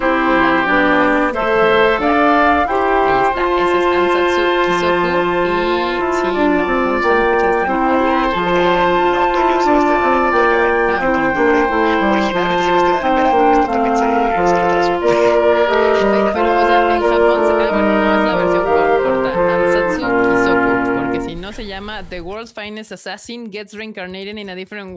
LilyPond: <<
  \new Staff \with { instrumentName = "flute" } { \time 4/4 \tempo 4 = 90 c''4 d''4 e''4 f''4 | g''4 a''2.~ | a''2~ a''8 g''4.~ | g''8 a''2. g''8~ |
g''2~ g''8 a''4 g''8~ | g''8 f''2 d''4 dis''8~ | dis''8 f''4 d''4 dis''4 d''8 | f''8 c''4. ais'2 | }
  \new Staff \with { instrumentName = "oboe" } { \time 4/4 g'2 c''4 d''4 | c''1~ | c''4. d''2 c''8~ | c''2~ c''8 d''4.~ |
d''8 c''2.~ c''8~ | c''4 ais'8 a'4 ais'4.~ | ais'8 c''4 ais'2~ ais'8~ | ais'4 a'4 f'2 | }
  \new Staff \with { instrumentName = "clarinet" } { \time 4/4 e'4 d'4 a'2 | g'4 f'2.~ | f'2.~ f'8 e'8~ | e'8 f'2.~ f'8~ |
f'8 e'8 d'8 e'4 f'4 dis'8 | d'8 c'4 f'2 g'8~ | g'8 f'2 dis'4 f'8 | g'4 f'8. dis'16 cis'2 | }
  \new Staff \with { instrumentName = "bassoon" } { \time 4/4 c'4 b4 a4 d'4 | e'4 f'2 f4~ | f8 f'8 e'8 d'8 c'8 ais4 c'8~ | c'8 f4 f'8 e'8 d'8 c'8 ais8~ |
ais8 c'8 ais8 a8 g8 f4 c'8 | ais8 a4 f4 ais4 a8 | g8 a4 ais8 a8 g4 f8 | dis8 c8 f4 ais,2 | }
>>